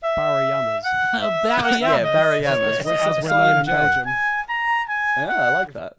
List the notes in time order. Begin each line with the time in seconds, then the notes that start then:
0.01 E5
0.83 F#5
1.20 E5
1.63 F#5
1.80 E5
2.02 D#5
2.44 C#5
2.83 D#5
3.27 F5
3.65 F#5
4.04 G#5
4.47 A#5
4.87 G#5
5.27 F#5